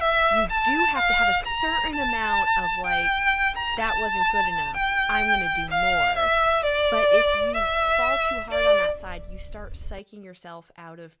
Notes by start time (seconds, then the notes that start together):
0.00 E5
0.49 A5
0.95 F5
1.44 A#5
1.92 A5
2.83 G5
3.55 A#5
3.79 A5
4.73 G5
5.70 F5
6.15 E5
6.62 D5
7.53 E5
8.51 D5